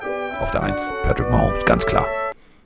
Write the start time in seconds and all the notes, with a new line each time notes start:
0.00 B3 G4 D5 G5
0.30 C#4 E4 E5
0.59 D4 F#4 D5 F#5
0.87 C#4 A4
1.19 B3 B4 D5
1.48 G4
1.75 A3 C#5 E5
2.05 A4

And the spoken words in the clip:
Auf der Eins. Patrick Mahomes, ganz klar.